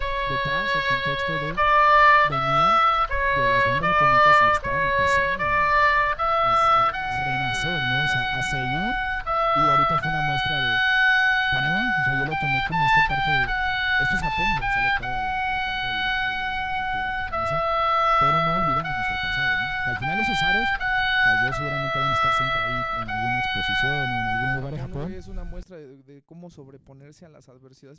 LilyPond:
\new Staff \with { instrumentName = "oboe" } { \time 4/4 \tempo 4 = 78 cis''2 d''4 e''4 | cis''4 d''4 cis''4 d''4 | e''4 fis''2. | e''4 fis''2. |
g''8 a''8 g''8 fis''4 a''8 g''8 fis''8~ | fis''2~ fis''8 e''4.~ | e''8 fis''4. g''4 fis''4 | e''2 fis''2 | }